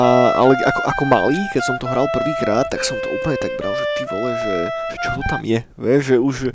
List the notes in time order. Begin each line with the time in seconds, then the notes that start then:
0.01 E5
0.43 F5
0.88 G5
1.57 F5
1.84 E5
2.72 C5
3.60 D5
4.05 E5
4.96 F5
5.19 G5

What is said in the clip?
ale ako, ako malý, keď som to hral prvýkrát, tak som to úplne tak bral, že ty vole, že, že čo to tam je, vieš, že už,